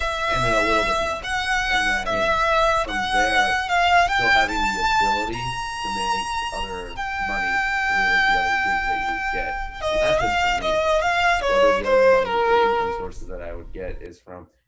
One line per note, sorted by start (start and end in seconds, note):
0.00 1.21 E5
1.23 2.05 F#5
2.05 2.87 E5
2.87 3.68 F#5
3.68 4.08 F5
4.08 4.48 G5
4.48 5.30 A5
5.33 6.96 A#5
6.96 9.81 G5
9.81 10.19 D#5
10.19 10.60 F5
10.61 11.01 D#5
11.01 11.41 F5
11.41 11.82 C#5
11.84 12.24 C5
12.24 13.06 A#4